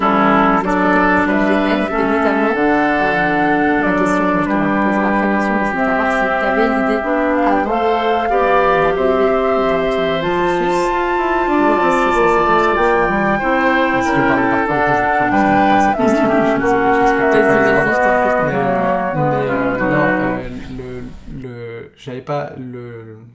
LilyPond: <<
  \new Staff \with { instrumentName = "flute" } { \time 4/4 \tempo 4 = 94 a'4 d''4 e''2 | fis''2 d''4 b'4~ | b'4 e''2~ e''8 f''16 g''16 | f''2 e''2 |
a''1 | g''2. fis''4 | g''4 e''4 fis''4 e''4 | dis''4 cis''4 b'2 | }
  \new Staff \with { instrumentName = "oboe" } { \time 4/4 e'4 a'4 b'4 a'4~ | a'2. g'4~ | g'1 | c''4 d''4 c''2~ |
c''2 d''2~ | d''4 c''4 ais'8 a'4. | b'4 a'8 g'8 fis'2~ | fis'2~ fis'8 f'8 fis'4 | }
  \new Staff \with { instrumentName = "clarinet" } { \time 4/4 cis'4 d'2 cis'4 | d'1~ | d'4 c'2 d'4 | a'4 g'2. |
f'1~ | f'4 e'2 d'4~ | d'4 cis'2. | b4 ais4 b8 cis'8 dis'4 | }
  \new Staff \with { instrumentName = "bassoon" } { \time 4/4 g4 fis4 g4 a4 | d2 fis4 g4~ | g4 c'2 b4 | a4 b4 c'2 |
f4 f'8 e'8 d'8 c'8 ais8 a8 | ais8 g8 c'4 cis'4 d'4 | g4 a4 ais2 | b4 fis4 gis4 fis4 | }
>>